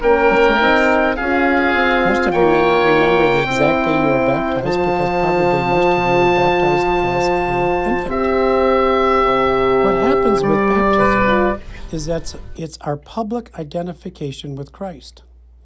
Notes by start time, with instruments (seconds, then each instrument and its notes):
0.00 bassoon A#3, horn C#4, oboe A#4 G5
0.58 bassoon C4, horn D#4
1.16 bassoon C#4, horn F4, oboe G#4 F5
1.74 bassoon C4
2.31 bassoon A#3, oboe C#5 G5
3.44 bassoon C4, horn E4, oboe C5
4.61 bassoon F3, horn F4, oboe A5
8.07 bassoon C4, horn G4, oboe E5
9.24 bassoon C3
10.41 bassoon G3, oboe D5
10.97 oboe B4
11.26 horn F4